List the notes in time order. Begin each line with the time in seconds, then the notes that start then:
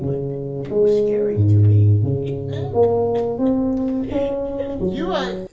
0.00 C#3
0.69 G#3
1.35 G#2
2.03 C#3
2.73 A#3
3.38 C4
4.11 C#4
4.79 F#3